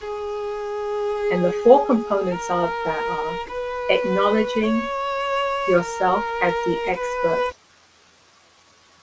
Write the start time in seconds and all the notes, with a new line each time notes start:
0.01 G#4
2.31 A#4
3.48 B4
4.63 C#5
5.77 A#4
6.94 B4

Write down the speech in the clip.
And the four components of that are acknowledging yourself as the expert,